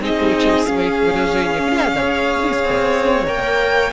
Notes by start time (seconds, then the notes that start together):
0.00 C4 D#4 G#4 D#5
0.65 C#4 F5
1.96 G#4 C#5
2.63 C4
3.25 A#3 A#4 G5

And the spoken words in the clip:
не точен в своих выражениях. Рядом, близкого, сына там,